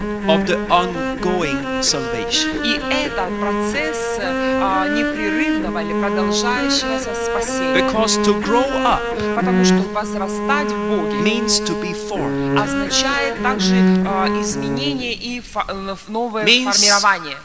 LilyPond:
\new Staff \with { instrumentName = "cello" } { \time 4/4 \tempo 4 = 128 gis8 g8 gis8 ais8 c'8 gis8 cis'8 c'8 | ais4 dis'8 d'8 c'8 ais8 gis4 | ais4 c'4 d'4 dis'4 | gis2 cis'8 c'8 ais4 |
c'4 gis4 cis'8 c'8 ais8 gis8 | fis4 gis2.~ | gis2 cis4 cis'8 c'8 | ais8 gis8 fis4 gis4 cis4 | }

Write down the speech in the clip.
of the ongoing salvation. И это процесс а, непрерывного или продолжающегося спасения. Because to grow up Потому что возрастать в Боге means to be formed. означает также а, изменение и фо- э, новое Means формирование.